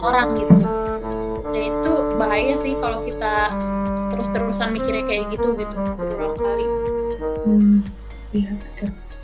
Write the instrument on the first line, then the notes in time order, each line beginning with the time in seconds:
bassoon
0.00 E3
0.18 D3
0.62 A3
1.00 A2
1.42 D3
3.48 G3
4.76 C4
5.15 G#3
5.36 A#3
5.55 G#3
5.74 G3
5.97 F3
6.17 D#3
6.37 A#3
7.18 D#3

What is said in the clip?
orang gitu. Dan itu bahaya sih kalau kita terus-terusan mikirnya kayak gitu gitu berulang kali. hmm, iya betul